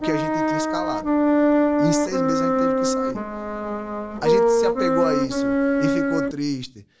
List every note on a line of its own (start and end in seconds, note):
0.00 1.04 D#4
1.04 2.09 D4
2.10 3.14 C4
3.14 4.19 G#3
4.23 4.74 A#3
4.74 5.26 C4
5.29 6.31 C#4